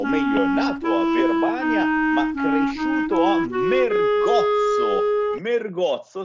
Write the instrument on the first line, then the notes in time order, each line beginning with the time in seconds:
clarinet
0.00 C#4
0.81 E4
1.57 D#4
2.34 C#4
2.74 D#4
3.08 E4
3.49 F#4
3.86 G#4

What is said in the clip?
o meglio è nato a Verbania, ma cresciuto a Mergozzo. Mergozzo,